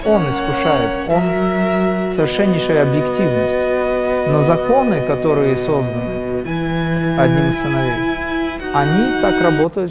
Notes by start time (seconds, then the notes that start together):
0.00 A#3 C#4 C#5 F#5
1.09 F#3 F#4 A#4 E5
2.13 B3 B4 D#5
5.37 B2
6.43 E3 E4 G#5
7.52 E4
8.59 D#4 F#4 F#5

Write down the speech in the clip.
Он искушает, Он совершеннейшая объективность. Но законы, которые созданы одним из сыновей, они так работают,